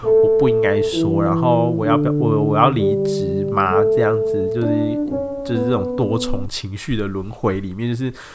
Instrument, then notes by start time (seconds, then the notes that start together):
tuba
0.03 A3
0.92 E3
1.81 D3
2.77 G3
3.68 A3
4.61 D4
5.10 C#4
5.53 B3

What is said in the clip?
我不应该说，然后我要不要我我要离职吗？这样子就是就是这种多重情绪的轮回里面，就是